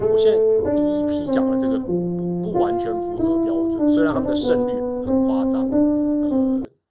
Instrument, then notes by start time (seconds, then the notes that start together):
tuba
0.00 A3
0.64 D4
1.26 C4
1.87 F3
2.54 F4
3.18 E4
3.78 D4
4.13 C4
4.25 D4
4.43 B3
5.06 C4
5.71 D4
6.30 C4